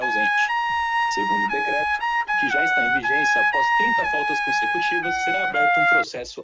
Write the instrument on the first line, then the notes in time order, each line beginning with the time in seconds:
trumpet
0.00 G#5
0.48 A#5
1.49 G#5
1.99 A#5
2.27 G#5
2.49 F#5
3.02 G#5
3.52 A#5
4.03 G#5
5.02 F#5
5.53 F5